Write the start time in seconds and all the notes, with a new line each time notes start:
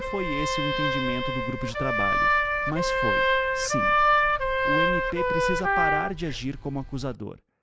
0.00 C5
1.74 D5
2.75 C5
3.69 D5
4.39 C5
5.15 B4
5.63 G4